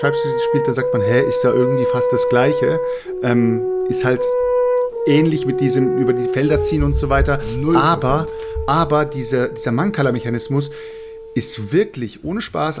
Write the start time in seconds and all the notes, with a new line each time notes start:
0.00 A#4
0.77 B4
3.05 F#4
4.15 B4
4.92 A#4
5.28 F#4
6.41 G#4
6.78 A4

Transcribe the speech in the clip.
Tribes spielt, dann sagt man, hä, ist da irgendwie fast das Gleiche. Ähm, ist halt ähnlich mit diesem über die Felder ziehen und so weiter. Null Aber, Prozent. aber dieser, dieser Mankala-Mechanismus ist wirklich ohne Spaß.